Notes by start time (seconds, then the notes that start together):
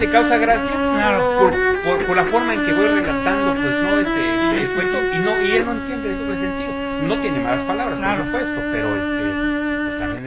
0.00 D4
0.52 C#4
1.01 B3
1.53 F#4
1.74 G4
2.03 F#4
2.29 E4
2.54 D4
3.06 C#4
3.56 D4
4.04 E4
4.58 F#4
5.61 C#4
8.14 D4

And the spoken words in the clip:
le causa gracia, Claro. por, por, por la forma en que voy relatando, pues no ese este, Sí, el sí, cuento sí. y no y él no entiende el doble sentido. No tiene malas palabras, Claro. por supuesto, pero este pues también